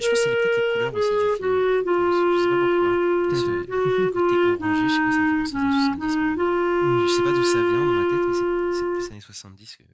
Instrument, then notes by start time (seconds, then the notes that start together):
clarinet
0.00 A#4
0.92 G#4
1.38 F#4
1.83 F4
3.67 F#4
4.12 F4
4.57 D#4
5.49 C#4
5.97 D#4
6.36 F4